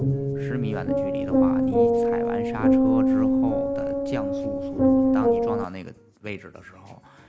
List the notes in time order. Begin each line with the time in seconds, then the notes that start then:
0.00 C#3
0.86 C#4
1.31 C4
1.72 A#3
2.62 C4
3.46 C#4
4.78 C4
5.22 A#3